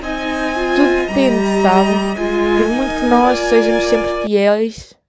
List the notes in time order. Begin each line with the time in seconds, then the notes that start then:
0.00 C4 D#4 D#5 G#5
0.55 F4
1.07 G3 G4 A#5
2.16 G#3 F4 G#5
2.68 A#3 D#4
3.23 F4 D5